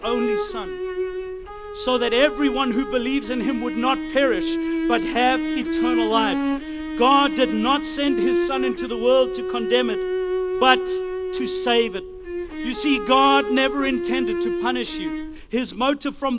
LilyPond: \new Staff \with { instrumentName = "viola" } { \time 4/4 \tempo 4 = 125 gis'4 fis'2 gis'4~ | gis'2~ gis'8. dis'4~ dis'16~ | dis'8. e'2 dis'4 e'16~ | e'8. cis'4 dis'2~ dis'16~ |
dis'8. f'4 fis'8 f'16 fis'4.~ | fis'1~ | fis'4. f'8 dis'8 gis'4.~ | gis'8. fis'16 f'2 dis'4 | }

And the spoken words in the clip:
only Son, so that everyone who believes in him would not perish, but have eternal life. God did not send his Son into the world to condemn it, but to save it. You see, God never intended to punish you. His motive from